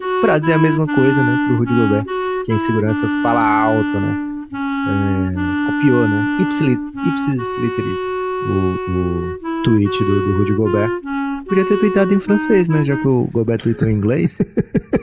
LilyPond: \new Staff \with { instrumentName = "clarinet" } { \time 4/4 \tempo 4 = 147 fis'4 e'4 d'2 | cis'4 fis'4 e'4 d'4~ | d'2. cis'4~ | cis'4 d'2.~ |
d'4 cis'4 fis'2~ | fis'2. e'4 | fis'2 f'4 cis'4 | fis'2 dis'4 e'8 dis'8 | }